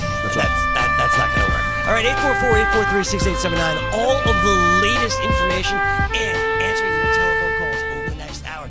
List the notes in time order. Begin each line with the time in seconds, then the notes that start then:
0.00 D5
2.03 G4
3.06 C5
4.08 D5
5.09 C5
5.63 G4
6.09 A4